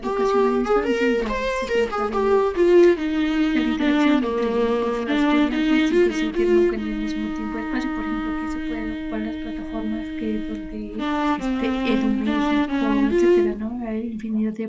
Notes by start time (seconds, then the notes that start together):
0.03 G4
0.65 G#4
0.83 A#4
1.28 C5
1.68 A#4
1.90 G#4
2.12 G4
2.55 F4
2.96 D#4
3.79 D4
4.22 A#3
5.07 D4
5.52 D#4
5.91 F4
6.10 D#4
6.34 F4
6.76 D#4
10.98 D4
11.39 C4
12.26 D4
12.68 C#4
13.10 F4